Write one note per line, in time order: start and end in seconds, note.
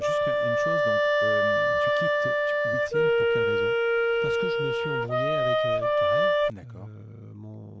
0.00 2.89 D5
2.90 5.07 A#4
5.08 5.80 D#5
5.80 6.50 D5